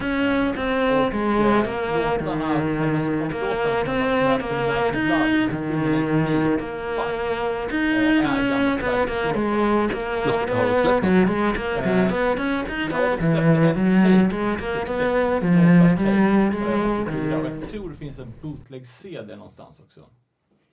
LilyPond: \new Staff \with { instrumentName = "cello" } { \time 4/4 \tempo 4 = 109 cis'4 c'4 gis4 ais4 | dis2 ais4 c'4 | ais4 dis'4 dis2 | ais2 dis'4 cis'4 |
b8 ais8 gis4 ais4 b4 | fis8 gis8 ais8 fis8 b8 cis'8 dis'8 b8 | e4 fis4 gis8 ais8 b4 | f4 g4 gis4 dis4 | }